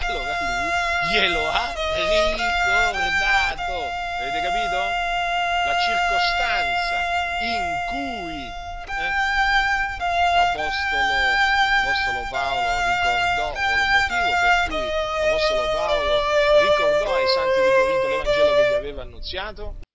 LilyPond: \new Staff \with { instrumentName = "violin" } { \time 4/4 \tempo 4 = 102 f''2. dis''4 | f''4 g''4 f''2~ | f''1~ | f''2. g''4~ |
g''4 f''4 g''2~ | g''4 f''2 g''4 | f''4 dis''2 d''4~ | d''4 c''2 d''4 | }